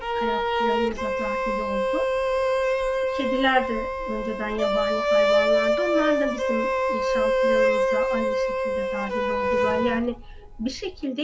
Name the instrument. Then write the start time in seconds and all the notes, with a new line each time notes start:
violin
0.00 A#4
0.96 C5
4.58 D5
6.38 C5
9.09 B4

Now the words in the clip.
hayat planımıza dahil oldu. Kediler de önceden yabani hayvanlardı. Onlar da bizim yaşam planımıza aynı şekilde dahil oldular. Yani bir şekilde